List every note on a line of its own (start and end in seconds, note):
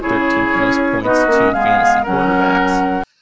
0.00 0.51 C#3
0.00 1.02 E4
0.00 1.03 G#4
0.00 1.02 C#5
0.51 1.01 C#4
1.01 1.26 B3
1.01 1.28 D#4
1.01 1.53 F#4
1.01 1.53 D#5
1.26 1.51 A#3
1.26 1.53 C#4
1.53 2.06 G#3
1.53 2.05 B3
1.53 2.03 G#4
1.53 2.04 F5
2.03 3.04 F#3
2.03 3.04 C#4
2.03 3.04 A#4
2.03 3.04 F#5